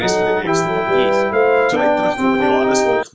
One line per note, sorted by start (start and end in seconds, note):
0.00 0.43 F#3
0.00 0.44 D#4
0.00 0.44 A4
0.00 0.43 F#5
0.43 0.64 E3
0.43 1.74 E4
0.43 0.66 G4
0.43 1.32 G5
0.64 0.86 F#3
0.64 0.88 A4
0.88 1.31 G3
0.88 1.32 B4
1.31 1.71 A3
1.31 1.74 C5
1.31 1.76 F5
1.71 2.14 B3
1.71 2.17 D4
1.71 2.18 D5
1.71 3.03 G5
2.17 2.38 C4
2.17 2.83 C4
2.17 3.03 G4
2.40 2.62 D4
2.63 3.03 D#4
2.85 3.03 A#3